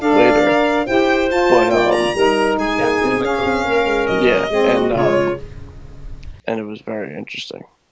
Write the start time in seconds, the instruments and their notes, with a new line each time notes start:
0.00 tuba D4, saxophone A4, clarinet D5, violin F5
0.43 saxophone A#4
0.86 tuba E4, saxophone G4, clarinet C5, violin G5
1.29 saxophone F4, tuba F4, violin A5
1.70 tuba A#3, clarinet D5, violin G5
1.91 violin A#5
2.14 tuba G3, saxophone D#4, clarinet A#4
2.56 tuba G#3, clarinet G#4, violin G#5
2.79 tuba A#3
3.03 tuba C4
3.20 saxophone C#4, tuba C#4, violin F5
3.44 tuba C4
3.64 tuba A#3, clarinet A#4
3.85 tuba G#3
4.06 tuba F#3, violin D#5
4.49 tuba G#3, saxophone C4, clarinet G#4
4.73 clarinet F#4
4.93 tuba C#3, saxophone G#3, clarinet F4, violin C#5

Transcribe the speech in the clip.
later. Right. But um, tapped it in my coat. Yeah, and um, and it was very interesting.